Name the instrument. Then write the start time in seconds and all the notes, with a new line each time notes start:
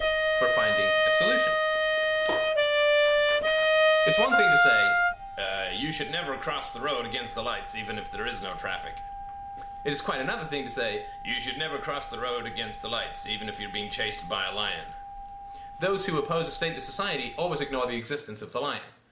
clarinet
0.00 D#5
2.56 D5
3.42 D#5
4.30 F5
5.12 G5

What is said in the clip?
for finding a solution. It's one thing to say, uh, you should never cross the road against the lights even if there is no traffic. It is quite another thing to say, you should never cross the road against the lights even if you're being chased by a lion. Those who oppose a stateless society always ignore the existence of the lion,